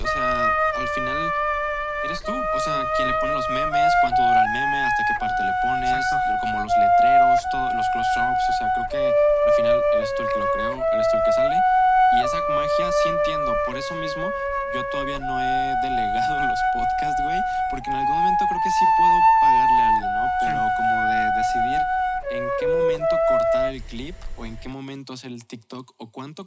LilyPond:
\new Staff \with { instrumentName = "flute" } { \time 4/4 \tempo 4 = 81 dis''4 d''2 dis''4~ | dis''4 f''8 fis''8 gis''4 fis''4~ | fis''4 f''4 fis''2 | d''4. cis''4 e''4 fis''8~ |
fis''8 d''2 cis''4.~ | cis''8 fis''2.~ fis''8 | gis''4 a''2 fis''4~ | fis''2 cis''8 b'8 e''4 | }